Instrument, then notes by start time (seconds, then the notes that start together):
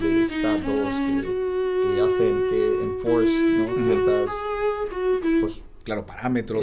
viola
0.00 E4
0.29 D#4
0.61 C#4
1.23 F#4
3.06 E4
3.67 F#4
4.27 G#4
4.91 F#4
5.22 E4